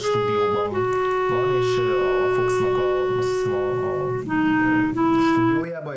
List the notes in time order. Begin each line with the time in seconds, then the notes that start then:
0.00 G#4
0.71 F#4
4.25 D#4
4.93 E4